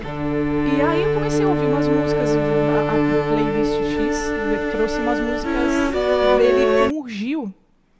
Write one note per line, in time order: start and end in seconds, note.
0.00 3.96 D3
0.00 5.44 D4
0.00 5.92 A4
0.00 6.89 F#5
3.97 5.44 D4
5.44 5.93 C#4
5.44 5.90 E4
5.90 6.41 B3
5.90 6.88 F#4
5.90 6.41 D5
6.41 6.90 A3
6.41 6.90 C#5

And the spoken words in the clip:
E aí eu comecei a ouvir umas músicas, a, a playlist X trouxe umas músicas dele com o Gil.